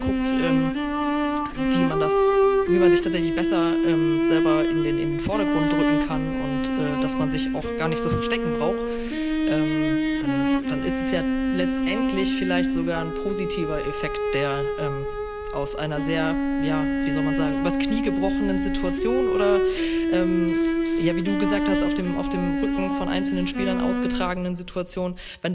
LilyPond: \new Staff \with { instrumentName = "viola" } { \time 4/4 \tempo 4 = 79 c'4 d'4 c'8 g'4 f'8 | e'2. d'4 | c'2 ais2 | dis'4. cis'8 c'2~ |
c'4 gis'2.~ | gis'4 cis'2.~ | cis'4 fis'4 e'2 | d'4 cis'2 b4 | }